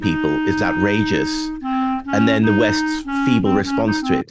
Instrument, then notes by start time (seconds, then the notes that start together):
clarinet
0.00 D#4
1.61 C4
2.04 C#4
2.40 D#4
3.04 C#4
3.41 C4
3.63 C#4
3.84 D#4
4.02 C4